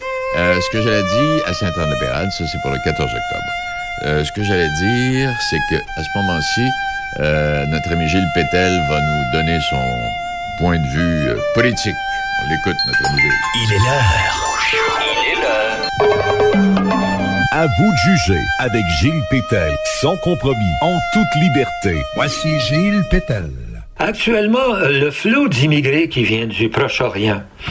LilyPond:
\new Staff \with { instrumentName = "violin" } { \time 4/4 \tempo 4 = 82 c''4 d''4 dis''4 f''4~ | f''2 g''4 gis''4 | g''2 f''2~ | f''2. dis''8 d''8 |
g''2 a''2~ | a''4 g''2 a''8 g''8 | f''4 g''8 f''8 dis''2 | f''2 dis''2 | }